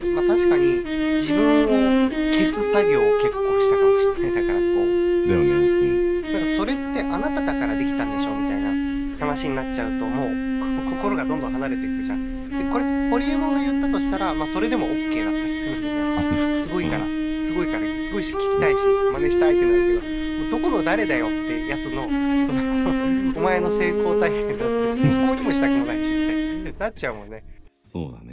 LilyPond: \new Staff \with { instrumentName = "viola" } { \time 4/4 \tempo 4 = 72 f'4 dis'8 d'8 c'8 dis'8 gis'4 | g'4 f'2~ f'8 dis'8 | cis'2. c'4~ | c'2. cis'4~ |
cis'4 dis'2 d'4 | dis'2 g'4 f'4 | dis'2~ dis'8 cis'8 c'4 | gis4. ais8 c'8 cis'8 dis'4 | }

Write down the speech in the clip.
まあ確かに自分を消す作業を結構したかもしれない。だからこう、だよねうんなんかそれってあなただからできたんでしょ？みたいな話になっちゃうともうこ 心がどんどん離れていくじゃん。で、これ、ホリエモンが言ったとしたら、まあそれでも OK だったりするんでね、やっぱ。すごいから、 すごいから、すごいし聞きたいし、真似したいってなるけど、もうどこの誰だよってやつの、その、お前の成功体験なんて参考にもしたくもないし、みたいになっちゃうもんね。そうだね。